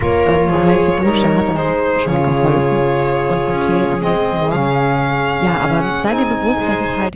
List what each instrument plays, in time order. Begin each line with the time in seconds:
0.00 double bass A#3, saxophone F4, viola A#4, violin C#5
0.47 double bass F3, viola G#4
1.02 double bass G3, saxophone D#4, viola A#4
1.54 double bass G#3, viola G#4, violin C5
2.06 double bass C#3, saxophone F4, violin C#5
3.50 double bass C#4
3.98 double bass G#3, saxophone C4, violin D#5
4.51 double bass C#3, saxophone C#4, violin F5
5.55 double bass C#4
5.80 violin F#5
6.05 double bass C4, saxophone D#4, violin G#5
6.59 double bass G#3, viola C5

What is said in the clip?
Ähm, eine heiße Dusche hatte dann schon geholfen und ein Tee am nächsten Morgen. Ja, aber sei dir bewusst, dass es halt